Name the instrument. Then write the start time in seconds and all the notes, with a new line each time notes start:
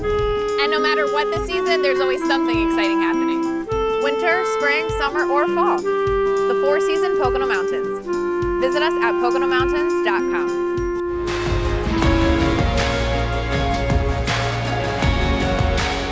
clarinet
0.00 G#4
1.48 F#4
2.18 E4
3.66 A4
5.12 F4
5.82 G4
8.04 F4
11.88 E4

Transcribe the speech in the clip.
And no matter what the season, there's always something exciting happening. Winter, spring, summer, or fall. The four season Pocono Mountains. Visit us at PoconoMountains.com.